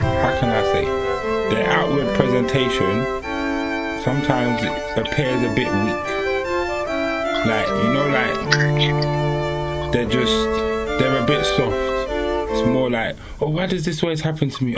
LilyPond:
<<
  \new Staff \with { instrumentName = "violin" } { \time 4/4 \tempo 4 = 149 c''4 d''4 e''2 | d''2 e''2 | g''2 fis''2~ | fis''8 g''8 a''2 g''4 |
a''4 g''4 f''4 e''4~ | e''4 d''2.~ | d''4 e''2 f''4 | g''4 e''4 d''4 c''4 | }
  \new Staff \with { instrumentName = "flute" } { \time 4/4 g'2 c''2~ | c''4 b'4 c''2 | a'1~ | a'2 d''4. c''8~ |
c''8 d''8 e''4. d''4. | cis''4 a'2.~ | a'4 cis''2 d''4~ | d''4 c''4 a'2 | }
  \new Staff \with { instrumentName = "horn" } { \time 4/4 e'4 g'2 a'4~ | a'4 g'2. | e'2 d'2~ | d'4 e'4 f'4 g'4 |
f'4 e'4 f'8 a'8 ais'8 e'8 | a'8 g'8 f'2.~ | f'4 a'2. | g'2 f'4 e'4 | }
  \new Staff \with { instrumentName = "double bass" } { \time 4/4 c'4 b4 c'8 b8 a8 g8 | f4 g4 c'2 | cis'2 d'2~ | d'4 cis'4 d'4 e'4 |
f'4 cis'4 d'4 g4 | a4 d2.~ | d4 a2 d'8 c'8 | b4 c'4 d'4 a4 | }
>>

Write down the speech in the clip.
how can I say, their outward presentation sometimes appears a bit weak. Like you know, like they're just they're a bit soft. It's more like, oh, why does this always happen to me?